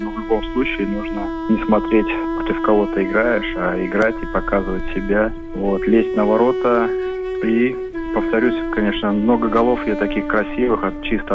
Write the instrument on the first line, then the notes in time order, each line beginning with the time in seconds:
viola
0.00 E4
5.65 F#4
7.92 E4
9.08 D4